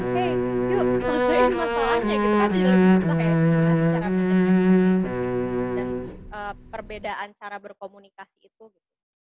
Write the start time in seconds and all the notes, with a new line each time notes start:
0.00 B2
1.01 B3
1.52 A#3
2.02 G#3
2.50 F#3
3.02 E3
4.03 F#3
5.03 B2